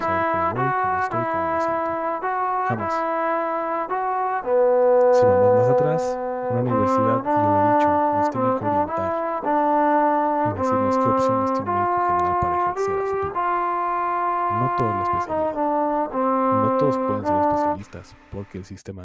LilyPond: \new Staff \with { instrumentName = "trombone" } { \time 4/4 \tempo 4 = 108 e'4 fis'4 e'2 | fis'4 e'2 fis'4 | b1 | c'4 d'2 c'8 d'8 |
e'4 d'2 c'4~ | c'4 f'2 g'4 | f'2.~ f'8 dis'8 | d'4 c'2 d'4 | }